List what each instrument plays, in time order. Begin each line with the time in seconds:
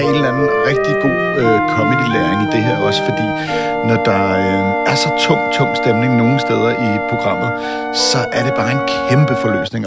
0.00 tuba A#3, trombone F4, horn A#4, trumpet D5
0.37 tuba A3
0.69 tuba G3, trombone G4, trumpet D#5
1.07 tuba F3
1.41 tuba D#3, trombone F4, trumpet F5
1.75 tuba D3
2.09 tuba D#3, trumpet G5
2.46 trombone D#4
2.62 trombone D4
2.78 tuba G3, trombone D#4
3.12 tuba D#3
3.45 tuba A#3, trombone D4, trumpet F5
7.61 trumpet F#5
7.96 horn B4
8.32 trombone C#4, horn C#5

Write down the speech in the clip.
en eller anden rigtig god øh, comedy-læring i det her også, fordi når der øh, er så tung, tung stemning nogle steder i programmet, så er det bare en kæmpe forløsning